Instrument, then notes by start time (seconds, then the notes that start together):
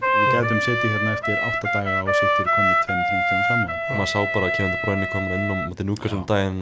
trumpet
0.01 C5
0.42 D5
1.22 E5
1.63 F5
1.85 E5
2.05 D5
2.45 E5
2.87 F5
3.67 E5